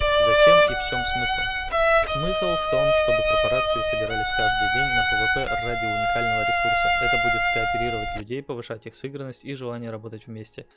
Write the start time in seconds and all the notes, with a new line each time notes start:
0.00 D5
0.68 F#5
1.71 E5
2.07 D#5
4.09 F#5
5.46 F5